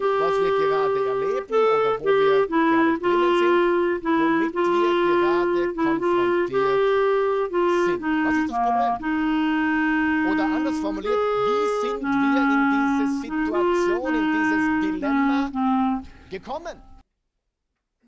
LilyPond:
\new Staff \with { instrumentName = "clarinet" } { \time 4/4 \tempo 4 = 120 g'2. a'4 | g'4 e'4 f'2 | e'4 f'2~ f'8 e'8 | f'4 g'2 f'4 |
dis'4 ais4 dis'2~ | dis'2 gis'2 | cis'2~ cis'8 dis'8 f'4 | dis'2 cis'4 c'4 | }